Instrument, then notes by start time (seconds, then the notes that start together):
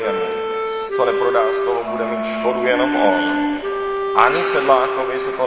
clarinet
0.00 A4
0.90 G4
1.82 A3
2.70 D4
3.60 G4